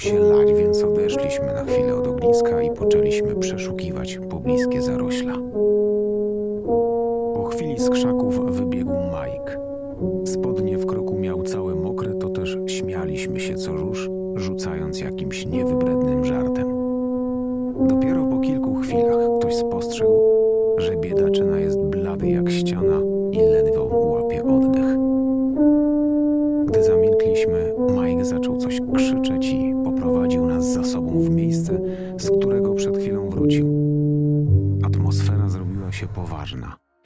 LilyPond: \new Staff \with { instrumentName = "tuba" } { \time 4/4 \tempo 4 = 54 gis4 cis'8 b8 ais8 gis8 fis4 | b4 gis4 ais4 b4 | cis'4 fis2.~ | fis2 b2 |
c'4 ais4 a4 g4 | f8 g8 a8 ais8 c'4 d'4 | a4 b4 c'4 b4 | e8 fis8 g4 d4 g,4 | }